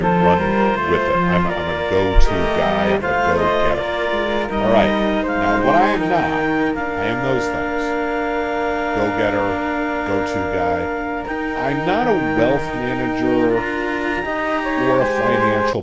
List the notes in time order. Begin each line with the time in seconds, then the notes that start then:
0.00 F3 F4 A4 C5
0.37 G3 A#4
0.75 A3 C5
1.13 F3
1.48 A#3 A#4 D5
2.23 A3 G4 D#5
2.64 G3
3.01 A3 F4 C5 F5
3.36 D#5
3.73 A#3 A#4 D5
4.11 G#3
4.49 G3 D#4 D#5
5.22 G#3 C5 F5
5.61 G5
5.80 G#5
5.98 D#3 A#4 G5
6.74 A#3 D4 F5
11.26 D#4 G5
12.01 D#3
12.75 D#4
13.49 D4 F4 A#5
14.22 D#4 G4 D#5
14.63 C#5
14.98 G#3 C5 G#5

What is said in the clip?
run with it. I'm a, I'm a go-to guy. I'm a go-getter. All right. Now, what I am not, I am those things. Go-getter, go-to guy. I'm not a wealth manager or a financial